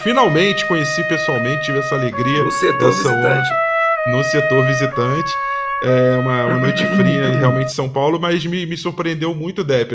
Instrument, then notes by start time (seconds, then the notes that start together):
trumpet
0.00 D#5
2.12 C#5
3.06 F#5
3.50 E5
3.96 D#5
4.91 C#5
5.86 D#5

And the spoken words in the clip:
Finalmente conheci pessoalmente, tive essa alegria. No setor visitante. Honra, no setor visitante. É uma, uma noite fria realmente em São Paulo, mas me, me surpreendeu muito, Depp.